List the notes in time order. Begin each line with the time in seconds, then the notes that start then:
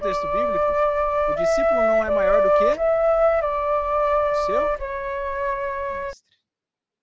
0.00 D5
1.36 E5
2.06 D5
2.76 E5
3.41 D5
4.79 C#5